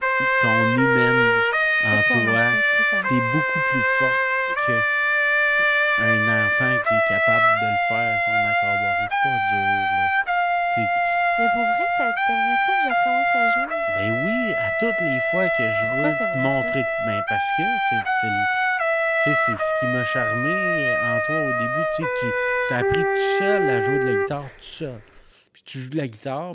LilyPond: \new Staff \with { instrumentName = "trumpet" } { \time 4/4 \tempo 4 = 79 c''4 ais'4 dis''4 d''4 | c''2 d''2~ | d''4 e''4 f''2 | g''4. f''2~ f''8 |
g''4 f''4 e''2~ | e''2~ e''8. g''4 fis''16~ | fis''8. e''4 dis''2~ dis''16~ | dis''4 b'4 g'2 | }